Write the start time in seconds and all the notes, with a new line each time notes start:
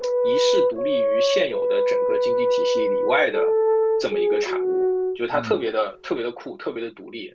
0.00 B4
0.75 C#5
1.51 B4
3.31 A4
4.08 G#4
4.45 F#4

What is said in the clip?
一是独立于现有的整个经济体系以外的这么一个产物，就是它特别的特别的酷，特别的独立。